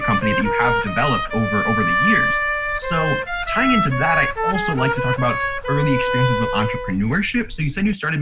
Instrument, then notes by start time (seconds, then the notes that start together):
oboe
0.00 D5
0.21 C5
0.44 A#4
0.85 D#5
1.29 D5
2.82 C5
3.26 F5
3.45 E5
3.90 C#5
4.35 A4
4.53 G#4
4.76 A#4
4.95 B4
5.17 C#5
5.64 B4